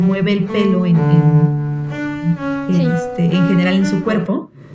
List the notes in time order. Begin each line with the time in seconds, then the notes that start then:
0.00 G3
0.48 A3
0.96 D3
1.90 D4
2.36 C#4
2.83 B3
3.32 C#4
3.81 D4
4.04 F#3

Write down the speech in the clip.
mueve el pelo en, en, Sí. este, en general en su cuerpo,